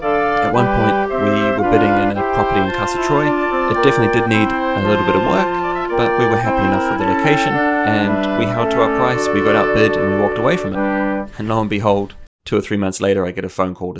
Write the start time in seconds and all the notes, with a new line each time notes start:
0.00 D3 A4 D5 F5
0.52 G3 G4 B4 G5
1.09 C4 C5 E5
1.57 D4 F4 B4 F5
2.14 E4 G4 C5 G5
2.66 F4 A5
2.95 E4
3.21 D4 D5
3.50 C4
3.74 A#3 G5
4.28 C4 E4 C5
4.80 F3 F4 A5
5.62 D5
5.74 E5
5.88 A#3 D5 G5
6.42 C4 E4 C5
6.70 A#4
6.97 C#4 A4 A5
7.23 G5
7.49 D4 F#5
8.01 G3 B4 E5
8.56 A3 C#4 A4
8.83 D5
9.10 D3 F#4
10.71 G3 D4 G4 B4